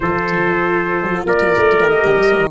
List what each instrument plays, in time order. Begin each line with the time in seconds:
0.00 tuba F3, viola F4, trumpet A4 C5
1.26 tuba A#3, trumpet A#4 D5
1.57 tuba A3
1.87 viola G4, trumpet D#5
2.02 tuba G3